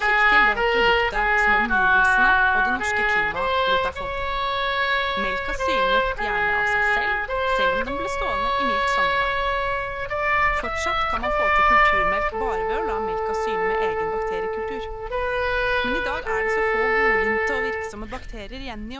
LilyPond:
\new Staff \with { instrumentName = "oboe" } { \time 4/4 \tempo 4 = 107 gis'4 ais'4 gis'4 fis'4~ | fis'4 gis'4 c''4 cis''4~ | cis''2 c''4 gis'4~ | gis'4 c''4 cis''2~ |
cis''2 d''4 e''4 | d''2 a'2~ | a'2. b'4~ | b'4 a'2. | }